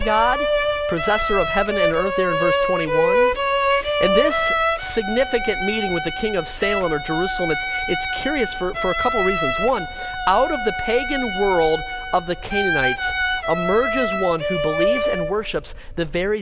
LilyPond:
\new Staff \with { instrumentName = "violin" } { \time 4/4 \tempo 4 = 125 d''2 e''4. d''8 | cis''2 b'4 cis''4 | d''4 e''4 fis''2~ | fis''4.~ fis''16 e''8 fis''4.~ fis''16~ |
fis''2~ fis''16 e''4.~ e''16~ | e''16 fis''2.~ fis''8.~ | fis''2 g''4 fis''4 | e''2 d''2 | }